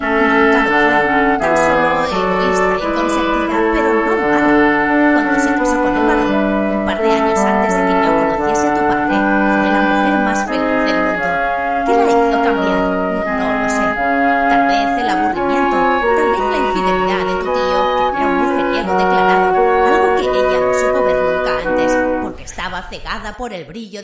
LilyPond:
<<
  \new Staff \with { instrumentName = "flute" } { \time 4/4 \tempo 4 = 86 e''4 fis''4 e''8 d''4.~ | d''4 cis''4 fis''2~ | fis''4 e''2. | fis''4 g''2 dis''4 |
f''2 dis''2 | f''4. fis''8 gis''4 ais''4~ | ais''4 gis''2 fis''4~ | fis''4 dis''2 b'4 | }
  \new Staff \with { instrumentName = "oboe" } { \time 4/4 a'2 gis'4 a'4 | b'4 a'2. | b'2 a'2~ | a'4 b'2 gis'4~ |
gis'4 ais'2 gis'4~ | gis'2 cis''4. b'8 | cis''8 ais'8 dis''4 cis''8 b'8 ais'4 | cis''4 b'8 cis''8 b'4 fis'4 | }
  \new Staff \with { instrumentName = "clarinet" } { \time 4/4 cis'4 d'8 cis'8 b4 fis'4 | e'2 d'2~ | d'2 cis'8 b8 cis'4 | d'2. dis'4 |
cis'2. c'4 | cis'4. dis'8 f'4 fis'4~ | fis'2 f'4 fis'4~ | fis'2. dis'4 | }
  \new Staff \with { instrumentName = "bassoon" } { \time 4/4 a4 d4 e4 fis4 | gis4 a4 d4 d'8 cis'8 | b8 a8 g4 a8 g8 fis8 e8 | d4 g2 c'4 |
cis'4 ais4 fis4 gis4 | cis2 cis'8 c'8 ais8 gis8 | fis4 b4 cis'4 fis4 | ais4 b2 b,4 | }
>>